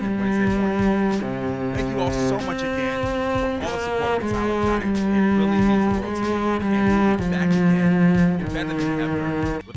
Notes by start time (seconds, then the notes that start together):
0.00 G3
1.22 C3
2.39 C4
3.64 A#3
4.21 G#3
4.82 G3
6.02 G#3
6.61 G3
7.18 F3
8.41 D#3